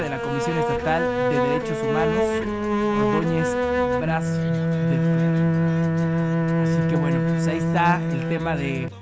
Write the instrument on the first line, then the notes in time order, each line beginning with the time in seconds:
cello
0.00 A#3
0.80 B3
1.60 A3
2.44 G#3
3.22 B3
4.04 E3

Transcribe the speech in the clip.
de la Comisión Estatal de Derechos Humanos, Ordóñez Bras de Ferro. Así que bueno, pues ahí está el tema de